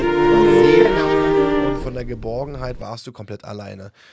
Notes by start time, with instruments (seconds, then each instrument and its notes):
0.00 cello D3, viola F4, violin A#4
0.46 violin A4
0.90 cello D#3, viola D#4, violin G4
1.35 viola D4